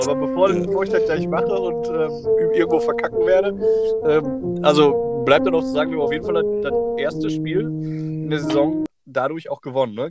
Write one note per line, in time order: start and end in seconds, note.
0.02 0.46 C4
0.46 0.65 F3
0.65 0.88 G3
0.88 1.10 A3
1.15 1.34 F3
1.34 2.23 A#3
2.24 2.66 A3
2.66 3.11 A#3
3.12 3.33 A3
3.33 3.55 G3
3.60 4.01 A3
4.01 4.22 A#3
4.22 4.41 C4
4.41 4.86 F3
4.88 5.32 A#3
5.36 5.99 C4
5.99 6.22 A#3
6.23 6.67 G#3
6.69 7.10 A#3
7.10 8.42 D#3
8.42 8.86 D#4